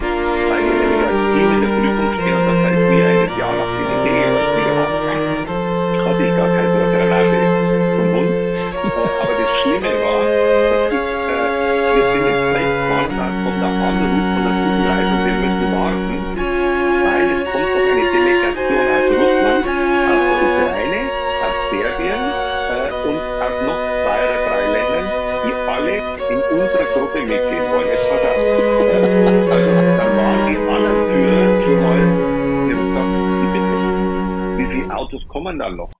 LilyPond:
<<
  \new Staff \with { instrumentName = "violin" } { \time 4/4 \tempo 4 = 55 ais'2 c''4 d''4~ | d''4 c''2. | cis''4 dis''4 f''2 | fis''2. gis''4 |
ais''4 gis''8 fis''8 gis''4 ais''4 | fis''4 dis''2. | cis''4 dis''2 cis''4 | b'2 ais'2 | }
  \new Staff \with { instrumentName = "violin" } { \time 4/4 f'4 g'8 ais'4 a'8 ais'4~ | ais'4 a'2. | ais'4 c''4 cis''4. b'8 | ais'2. cis''4~ |
cis''4 c''4 cis''2~ | cis''4 b'2. | cis''4 b'2~ b'8 ais'8 | gis'2 fis'2 | }
  \new Staff \with { instrumentName = "viola" } { \time 4/4 d'2 f'2~ | f'1~ | f'4 gis'2. | cis'2. f'4 |
fis'8 f'8 fis'4 f'4 fis'4~ | fis'1~ | fis'2 gis'4. dis'8~ | dis'4 cis'2. | }
  \new Staff \with { instrumentName = "cello" } { \time 4/4 ais8 a8 g4 f4 ais,8 c8 | d8 dis8 f2. | ais4 gis4 cis'4 cis4 | fis2. cis'4 |
fis'8 f'8 dis'4 cis'8 b8 ais4~ | ais4 b2. | ais4 b8 ais8 gis8 fis8 f8 g8 | gis8 fis8 f8 cis8 fis2 | }
>>